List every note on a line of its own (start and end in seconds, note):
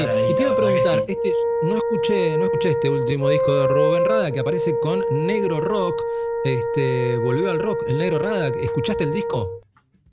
0.00 1.07 C5
1.08 3.19 A#4
3.19 4.27 C5
4.29 9.63 A#4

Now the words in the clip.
estar ahí. Y te iba a preguntar, sí. este, no escuché, no escuché este último disco de Rubén Rada que aparece con Negro Rock. Este, volvió al rock, el Negro Rada. ¿Escuchaste el disco?